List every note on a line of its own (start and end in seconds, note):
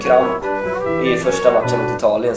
0.00 0.40 F#3
0.00 0.21 F#4
0.00 0.42 A#4
0.00 0.40 C#5
0.21 0.41 E4
0.40 0.60 G3
0.40 0.63 D4
0.40 0.82 B4
0.40 1.22 B4
0.63 0.83 F#3
0.63 0.73 E4
0.73 0.80 F#4
0.80 1.22 E3
0.80 1.20 G4
0.80 1.04 E5
1.04 1.23 D5
1.22 1.62 F#3
1.22 1.43 C#4
1.22 1.63 A#4
1.22 1.60 C#5
1.44 1.62 F#4
1.60 2.00 B2
1.60 2.00 D4
1.60 2.00 F#4
1.60 2.00 B4